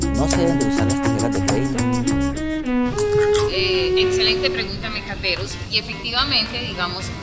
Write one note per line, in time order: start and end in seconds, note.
0.00 1.74 C#4
1.74 2.03 B3
2.03 2.32 C#4
2.35 2.63 D#4
2.63 2.92 B3
2.92 3.50 G#4
3.50 4.67 F#4